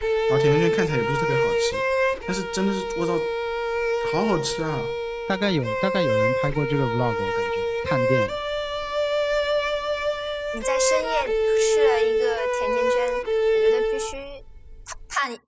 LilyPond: \new Staff \with { instrumentName = "violin" } { \time 4/4 \tempo 4 = 136 a'2 ais'2 | c''4 ais'2.~ | ais'1~ | ais'8. c''2 ais'4~ ais'16~ |
ais'4.~ ais'16 c''4 d''4~ d''16~ | d''1 | c''4 ais'8 a'2~ a'8 | b'2 a'2 | }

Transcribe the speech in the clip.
然后甜甜圈看起来也不是特别好吃，但是真的是我操，好好吃啊！大概有大概有人拍过这个 vlog，我感觉探店 你在深夜吃了一个甜甜圈，我觉得必须判